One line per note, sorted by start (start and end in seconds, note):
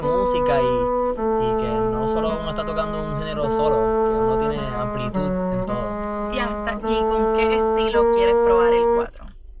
0.00 1.13 B3
1.16 2.26 A3
2.26 3.40 G#3
3.41 4.54 A3
4.54 5.11 G#3
5.12 5.66 F#3
5.66 6.79 G#3
6.81 7.91 A3
7.91 9.04 A#3